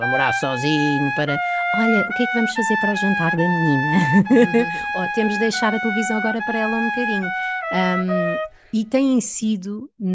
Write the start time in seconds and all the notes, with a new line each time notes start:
0.00 G5
0.40 G#5
1.26 F5
2.10 F#5
2.55 A5
2.94 G#5
3.37 A5
4.24 G#5
5.52 F#5
6.38 G#5
7.22 F#5
7.62 E5
8.08 D#5